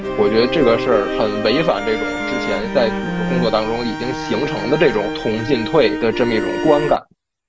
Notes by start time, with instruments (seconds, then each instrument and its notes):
0.00 cello C3, viola D#4, violin G4 C5
0.87 cello C4, violin D#5
1.73 cello A#3, viola D4, violin A#4 F5
2.18 cello G#3
2.63 cello G3, viola D#4, violin G5
3.04 cello F3
3.48 cello D#3
5.22 cello D#4
6.10 cello D4, viola F4, violin A#5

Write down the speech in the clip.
我觉得这个事儿很违反这种之前在组织工作当中已经形成的这种同进退的这么一种观感。